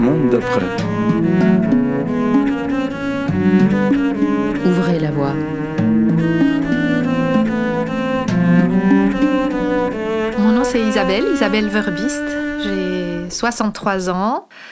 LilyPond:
\new Staff \with { instrumentName = "cello" } { \time 4/4 \tempo 4 = 145 b,4 b8 ais8 gis4 fis4 | cis4 gis4 ais8 c'8 cis'4 | fis4 b8 ais8 gis4 ais4 | dis2. dis'4 |
d'4 c'4 b4 c'4 | f4 g4 c'4 b4 | a4 b4 c'4 cis'4 | d'1 | }